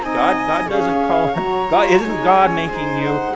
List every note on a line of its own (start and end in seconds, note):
0.00 0.67 C4
0.00 0.68 D#4
0.00 0.67 D#5
0.00 0.69 G#5
0.67 1.35 C#4
0.67 1.33 G#4
0.67 2.67 C#5
0.67 1.34 F5
1.33 2.02 F#3
1.33 1.67 F#4
1.33 2.01 A#5
1.68 2.01 F4
2.01 3.35 G#3
2.01 2.37 D#4
2.01 3.01 G#5
2.37 2.70 C#4
2.68 3.35 D#4
2.68 3.34 C5
3.03 3.35 F#5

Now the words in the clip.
God, God doesn't call, God, isn't God making you